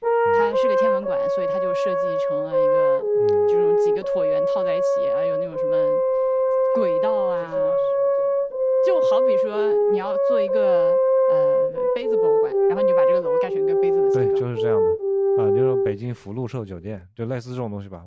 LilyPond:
\new Staff \with { instrumentName = "horn" } { \time 4/4 \tempo 4 = 120 ais'4 c''4 cis''2~ | cis''4 c''4 gis'2 | cis''2. c''4~ | c''2. cis''4~ |
cis''4 c''2 gis'4 | cis''4 c''2~ c''8 b'8 | a'4 g'8 c''4 b'8 g'4~ | g'4 a'4 g'2 | }